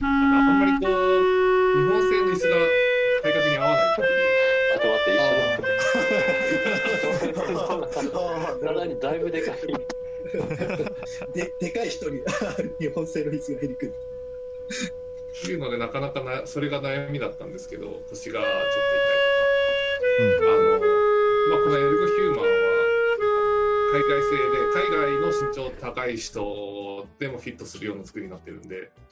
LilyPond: \new Staff \with { instrumentName = "clarinet" } { \time 4/4 \tempo 4 = 75 cis'4 fis'2 b'4 | d''8 e''8 c''4 d''4 c''4~ | c''4 b'2.~ | b'1~ |
b'1~ | b'2. cis''4~ | cis''4 b'8 a'8 gis'2 | ais'4 gis'2. | }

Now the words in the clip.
あの、あんまりこう、日本製の椅子が体格に合わないっていう。待って待って、一緒の。あ体 にだいぶでかい。ーで、でかい人に日本製の椅子が減りくる。っていうので、なかなかな、それが悩みだったんですけど、腰がちょっと痛いとか、うん。あの、まあ、このエルゴヒューマンは、あ海外製で、海外の身長高い人でもフィットするような作りになってるんで、